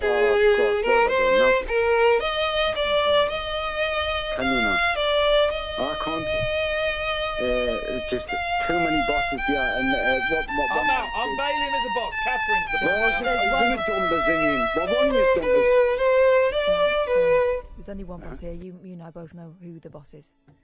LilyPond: \new Staff \with { instrumentName = "violin" } { \time 4/4 \tempo 4 = 109 gis'4. ais'8 c''4 ais'4 | dis''4 d''4 dis''2 | f''4 d''4 dis''2~ | dis''2. f''4~ |
f''4 g''2 a''4 | ais''2 a''4 g''4 | f''4 e''2 d''8 c''8 | b'4 c''4 d''4 b'4 | }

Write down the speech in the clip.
Oh God, what have I done now? I can't deal with this. Can you not? I can't. Uh, just too many bosses here, and uh, what? what I'm out. I'm bailing as a boss. Katherine's the boss Well, now. are you going to dump us in Iain? Well, one of you dump us. Darren, Darren, there's only one boss here. You, you and I both know who the boss is.